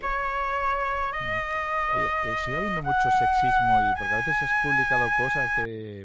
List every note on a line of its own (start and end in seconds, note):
0.02 1.12 C#5
1.12 2.82 D#5
2.83 3.95 F#5
3.95 5.64 G#5